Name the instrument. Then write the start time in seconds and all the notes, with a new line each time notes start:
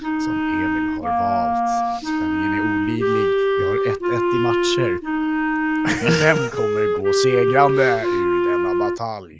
clarinet
0.00 D#4
1.00 A#3
2.01 D#4
2.98 G4
4.00 F4
5.01 D#4
5.99 A#4
6.52 G#4
7.01 G4
8.00 F4